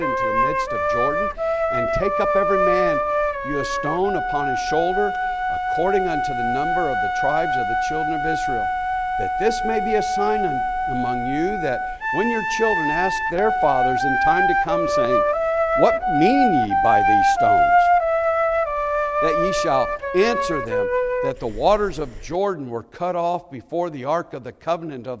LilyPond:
\new Staff \with { instrumentName = "flute" } { \time 4/4 \tempo 4 = 90 c''4 d''4 e''4 d''4~ | d''4 cis''4 fis''2~ | fis''1~ | fis''1~ |
fis''2 a''2 | fis''4 g''4 d''4 e''4 | fis''4 g''4 f''4 e''4 | d''2 cis''4 b'4 | }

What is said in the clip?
into the midst of Jordan, and take up every man you a stone upon his shoulder, according unto the number of the tribes of the children of Israel, that this may be a sign un- among you that when your children ask their fathers in time to come, saying, What mean ye by these stones? That ye shall answer them, that the waters of Jordan were cut off before the ark of the covenant of